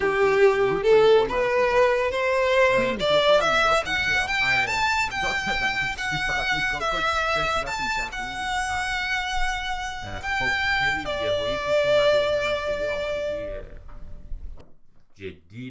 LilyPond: \new Staff \with { instrumentName = "violin" } { \time 4/4 \tempo 4 = 141 g'2 a'4 b'4~ | b'4 c''2 d''4 | e''4 fis''4 g''4 a''4 | g''2 fis''2 |
e''2 a''4 fis''4~ | fis''1 | g''2 d''2~ | d''1 | }